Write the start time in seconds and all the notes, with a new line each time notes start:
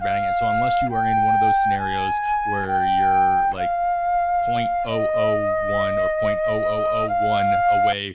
0.00 F5
0.89 G5
1.77 G#5
2.66 G5
3.57 F5
4.87 D#5
7.07 F5